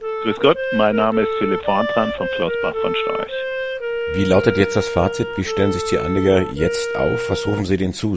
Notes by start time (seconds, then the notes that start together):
0.00 A4
0.38 A#4
0.54 C5
0.91 A#4
1.09 A4
1.63 D5
2.17 C5
2.46 A#4
2.72 A4
3.28 C5
3.80 A#4
5.44 A4
6.56 A#4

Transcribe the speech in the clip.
Grüß Gott, mein Name ist Philipp Vorntran von Flossbach von Storch. Wie lautet jetzt das Fazit? Wie stellen sich die Anleger jetzt auf? Was rufen Sie denen zu?